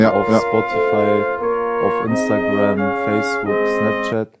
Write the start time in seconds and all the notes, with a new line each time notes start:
0.00 C#4 F4 A#4 F5
0.69 A3 C5
1.37 A#3 A#4 C#5
2.06 C4 D#4 G#4 D#5
2.75 C#4 F5
3.45 G#3 C4 D#5